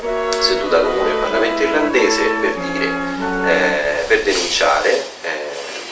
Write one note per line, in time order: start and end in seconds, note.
0.00 0.63 A#3
0.00 1.30 F#4
0.00 0.64 C#5
0.00 0.66 E5
0.65 0.97 B3
0.65 1.91 B4
0.65 1.29 D#5
0.97 1.27 A3
1.27 1.91 G#3
1.27 2.54 E4
1.27 1.89 E5
1.89 2.55 A3
1.89 2.55 A4
1.89 3.15 C#5
2.54 3.16 F3
2.54 3.80 C#4
2.54 3.18 G#4
3.16 3.79 F#3
3.16 3.83 F#4
3.16 3.82 A4